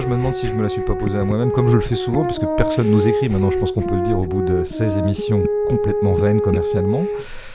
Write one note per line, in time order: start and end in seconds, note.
0.00 1.39 F#4
1.39 1.86 G#4
1.91 2.12 F#4
2.12 2.35 F4
2.35 2.80 D#4
2.80 3.27 G#4
3.29 3.75 F#4
3.75 4.22 F4
4.22 4.69 F#4
4.70 5.15 D#4
5.15 7.25 G#4